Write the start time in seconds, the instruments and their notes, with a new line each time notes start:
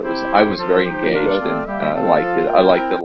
0.00 bassoon C3, clarinet E4, oboe G4, flute C5
0.56 bassoon F3, clarinet F4, oboe A4
0.84 clarinet D#4, oboe G4
1.10 bassoon A#3, clarinet D4, oboe F4, flute D5
1.38 bassoon A3, clarinet C4
1.64 bassoon G3, clarinet A#3, oboe G4, flute E5
1.91 bassoon A3, clarinet C4, oboe A4, flute F5
2.18 bassoon F3, clarinet F4
2.46 bassoon A#3, oboe A#4, flute G5
2.72 bassoon C4, clarinet E4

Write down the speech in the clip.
it was. I was very engaged and I uh, liked it. I liked it a